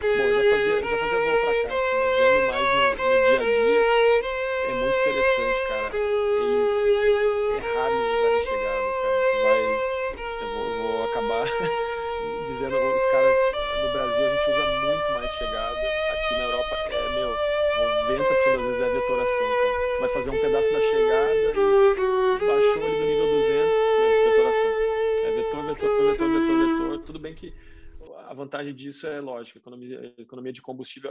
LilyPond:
\new Staff \with { instrumentName = "violin" } { \time 4/4 \tempo 4 = 71 gis'4 ais'4 c''4 cis''8 c''8 | ais'4 c''2 gis'4~ | gis'4 ais'4 c''2 | ais'2. c''4 |
d''2 dis''2 | d''4. c''8 b'2 | a'4. g'8 fis'8 gis'8 a'4~ | a'2~ a'8 gis'8 e'4 | }